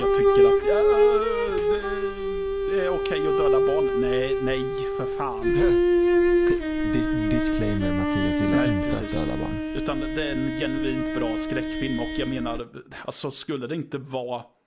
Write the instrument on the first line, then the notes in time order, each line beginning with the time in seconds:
viola
0.00 G4
0.61 G#4
1.21 A#4
1.49 G#4
1.82 G4
5.42 F4
6.59 D#4
7.80 D4
9.02 D#4